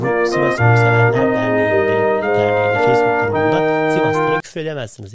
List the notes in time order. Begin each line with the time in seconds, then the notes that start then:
0.00 A#3 F4 D5
0.30 C4 D#5
0.56 A#2 D4 A#4 F5
1.13 C4 D#4 D#5
1.41 G#4
1.68 G3 A#4
2.20 G#3 C5 F5
2.74 A#3 D4 A#4
3.32 D#3 D#4 G5
4.13 F4